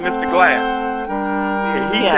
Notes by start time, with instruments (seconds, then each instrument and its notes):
0.00 bassoon A3, clarinet C4, oboe C5, flute F#5
1.05 bassoon G3, clarinet D4, oboe A#4, flute G5
1.60 clarinet E4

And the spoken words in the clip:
Mr. Glass. He yeah.